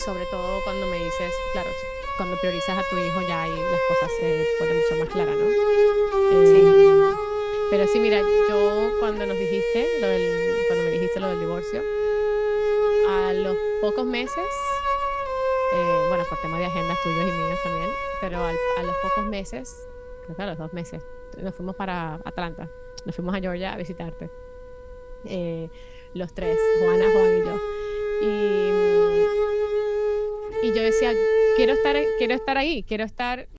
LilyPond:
\new Staff \with { instrumentName = "viola" } { \time 4/4 \tempo 4 = 59 c''2 cis''4. c''8 | ais'4 gis'4 g'4 gis'4~ | gis'4 ais'2 gis'4~ | gis'2 cis''4 c''4 |
cis''2 b'8 cis''8 b'4~ | b'1~ | b'2 a'4 gis'4~ | gis'2 a'2 | }